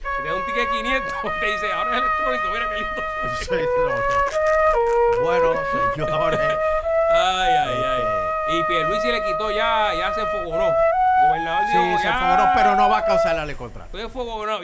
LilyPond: \new Staff \with { instrumentName = "flute" } { \time 4/4 \tempo 4 = 143 cis''2. dis''4~ | dis''1~ | dis''16 b'4 cis''4 dis''4 ais'8.~ | ais'16 b'4 cis''4 dis''4.~ dis''16~ |
dis''16 e''4 fis''4 dis''4.~ dis''16~ | dis''1~ | dis''4 e''4 fis''4 gis''4~ | gis''4 fis''2 e''4 | }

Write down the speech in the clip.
Que te da un ticket de 500 y te dice, ahora es electrónico, mira qué lindo sube. Sí, no, no. Bueno, señores, Ay, ay, ay. Este- Y Pierluisi le quitó ya, ya se enfogonó. Gobernador sí, dijo, se ya, enfogonó, pero no va a cancelar el contrato. Estoy enfogonado.